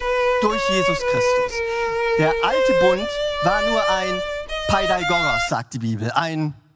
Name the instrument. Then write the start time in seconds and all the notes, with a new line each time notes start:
violin
0.00 B4
0.50 C#5
0.99 B4
1.50 A#4
2.49 C5
2.96 D5
4.49 D#5
5.00 F5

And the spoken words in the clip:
durch Jesus Christus. Der alte Bund war nur ein Paidaigogos, sagt die Bibel, ein,